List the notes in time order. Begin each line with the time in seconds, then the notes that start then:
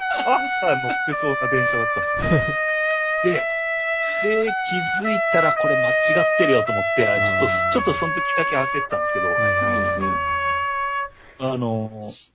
0.00 F#5
1.11 D5
2.22 D#5
3.32 E5
4.45 F#5
5.03 E5
5.56 D#5
6.66 E5
7.77 C#5
8.90 D5
10.00 C#5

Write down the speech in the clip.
朝乗ってそうな電車だったんですね。で、で、気づいたらこれ間違ってるよと思って、あちょっと、ちょっとその時だけ焦ったんですけど、はいはいはいはいはい。あの、